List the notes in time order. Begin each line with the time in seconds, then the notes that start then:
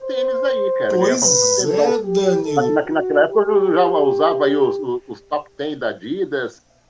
0.00 C5
1.22 B4
1.63 A4
2.03 G4
2.44 A4
2.86 F#4
3.27 G4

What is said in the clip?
tênis aí, cara. Pois tênis, é, Danilo. Na, naquela época eu já usava aí os, os, os top 10 da Adidas,